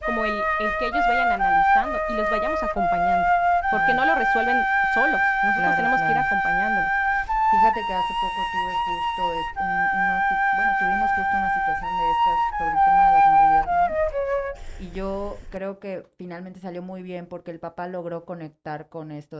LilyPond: \new Staff \with { instrumentName = "flute" } { \time 4/4 \tempo 4 = 132 dis''2 f''4 g''4 | dis''2 f''2 | g''1~ | g''1 |
a''4 ais''2.~ | ais''4 g''2.~ | g''2 ais''4. gis''8 | g''2 f''8 dis''8 cis''4 | }